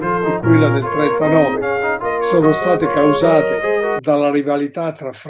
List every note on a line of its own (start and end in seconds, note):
0.00 0.40 F3
0.00 0.21 F4
0.00 0.42 A4
0.00 0.41 C5
0.24 0.43 D#4
0.42 0.82 A#2
0.42 0.81 C#4
0.42 0.82 F4
0.42 0.82 A#4
0.81 1.22 A#3
0.81 1.21 F4
0.81 1.40 A#4
0.81 1.20 C#5
1.20 1.59 C4
1.20 1.60 D#4
1.20 1.60 D#5
1.40 2.00 G#4
1.59 1.99 C#4
1.59 1.80 C#4
1.59 2.01 F5
1.82 2.00 D#4
2.00 2.42 A#3
2.00 2.40 F4
2.00 2.59 A#4
2.00 2.20 D#5
2.20 2.40 C#5
2.41 2.60 F#3
2.41 2.81 F#4
2.41 2.81 D#5
2.59 2.80 G#3
2.59 2.79 C5
2.80 3.00 A#3
2.80 3.21 F4
2.80 3.60 C#5
2.80 3.23 C#5
3.02 3.21 G#3
3.21 3.61 F#3
3.21 3.61 A#4
3.21 3.99 D#5
3.61 3.99 G#3
3.61 3.82 G#4
3.61 3.80 C5
3.80 3.99 F#4
3.80 3.99 A#4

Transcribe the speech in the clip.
e quella del 39, sono state causate dalla rivalità tra